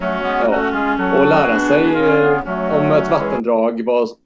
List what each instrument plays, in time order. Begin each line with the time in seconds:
0.00 bassoon F#3, clarinet A3, oboe C#4, flute F#4
0.22 bassoon G#3, clarinet B3
0.48 bassoon A3, clarinet C#4, oboe F#4
0.71 bassoon G#3, oboe F4, flute G#4
0.97 bassoon F#3, oboe F#4, flute A4
1.43 bassoon B2, clarinet D4, flute G#4
1.92 bassoon C#3, clarinet C#4, oboe F4
2.21 clarinet B3
2.43 bassoon F#3, clarinet A3, oboe C#4, flute F#4
3.15 bassoon E3, clarinet G#3, flute G#4